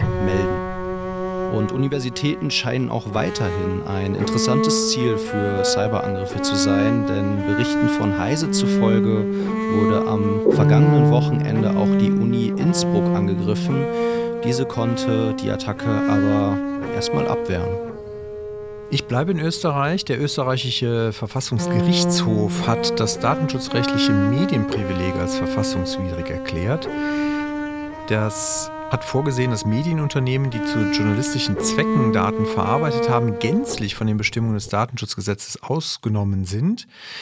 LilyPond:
\new Staff \with { instrumentName = "double bass" } { \time 4/4 \tempo 4 = 57 fis2. gis4 | a4 b4 cis'4 d'4 | g4 a4 d4 g4 | f4 ais4 c'4 cis'4 |
ais4 gis2.~ | gis8 f4 ais8 c'8 cis'4 c'8~ | c'4. d'4 dis'4.~ | dis'4 d'4 a4 ais4 | }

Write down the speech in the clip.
melden. Und Universitäten scheinen auch weiterhin ein interessantes Ziel für Cyberangriffe zu sein, denn Berichten von Heise zufolge wurde am vergangenen Wochenende auch die Uni Innsbruck angegriffen. Diese konnte die Attacke aber erstmal abwehren. Ich bleibe in Österreich. Der österreichische Verfassungsgerichtshof hat das datenschutzrechtliche Medienprivileg als verfassungswidrig erklärt. Das hat vorgesehen, dass Medienunternehmen, die zu journalistischen Zwecken Daten verarbeitet haben, gänzlich von den Bestimmungen des Datenschutzgesetzes ausgenommen sind.